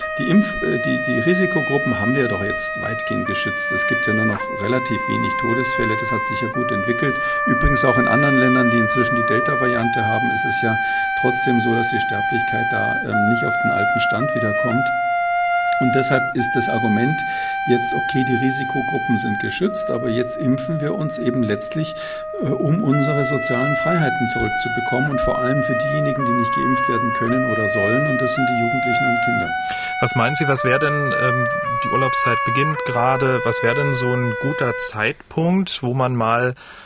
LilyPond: \new Staff \with { instrumentName = "trumpet" } { \time 4/4 \tempo 4 = 55 dis''2. d''4 | c''2 d''2~ | d''4 g''2. | f''4 dis''8 f''4. g''4~ |
g''2 dis''2~ | dis''4 e''4 fis''4 dis''4 | cis''4 dis''4 f''4 fis''4 | d''4 cis''4 b'2 | }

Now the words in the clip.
die Impf, äh, die, die Risikogruppen haben wir ja doch jetzt weitgehend geschützt. Es gibt ja nur noch relativ wenig Todesfälle. Das hat sich ja gut entwickelt. Übrigens auch in anderen Ländern, die inzwischen die Delta-Variante haben, ist es ja trotzdem so, dass die Sterblichkeit da ähm, nicht auf den alten Stand wiederkommt. Und deshalb ist das Argument jetzt, okay, die Risikogruppen sind geschützt, aber jetzt impfen wir uns eben letztlich, äh, um unsere sozialen Freiheiten zurückzubekommen und vor allem für diejenigen, die nicht geimpft werden können oder sollen, und das sind die Jugendlichen und Kinder. Was meinen Sie, was wäre denn, ähm, die Urlaubszeit beginnt gerade, was wäre denn so ein guter Zeitpunkt, wo man mal